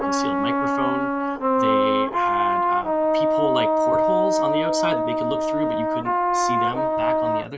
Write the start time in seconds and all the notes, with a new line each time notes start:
0.00 C#4
1.40 C4
2.12 F4
2.83 D#4
6.05 F4
6.74 D#4